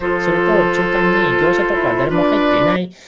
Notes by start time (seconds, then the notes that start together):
0.00 F3 F4 A4 C5
1.37 F4
1.73 E4
2.09 D4 B4 D5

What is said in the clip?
それと、中間に業者とか誰も入っていない